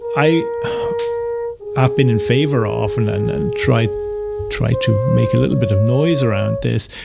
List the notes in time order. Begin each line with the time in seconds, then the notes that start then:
0.00 A#4
1.60 G#4
4.70 C5
5.49 C#5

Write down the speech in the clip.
I have been in favour of and, and, and tried try to make a little bit of noise around this